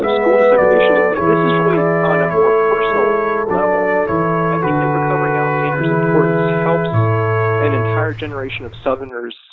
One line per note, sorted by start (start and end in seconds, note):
0.00 0.58 G#3
0.00 1.15 B3
0.00 0.59 B4
0.00 0.57 E5
0.57 1.17 F#3
0.57 1.15 A4
0.57 1.14 D5
1.14 2.31 E3
1.14 3.47 E4
1.14 2.31 G#4
1.14 1.72 C#5
1.76 2.29 D5
2.29 2.89 A3
2.29 5.79 A4
2.29 3.45 C#5
2.89 3.47 G#3
3.49 4.06 F#3
3.49 4.06 D4
3.49 4.06 D5
4.06 4.62 E3
4.06 4.61 E4
4.06 4.62 C#5
4.61 5.77 D3
4.61 5.76 F#4
4.61 6.93 B4
5.77 6.92 E3
5.77 8.08 E4
5.77 6.94 G#4
6.92 8.07 A2
6.92 8.09 A4
6.92 8.08 C#5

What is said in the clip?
of school desegregation. And this is really on a more personal level. I think that recovering Alexander's importance helps an entire generation of Southerners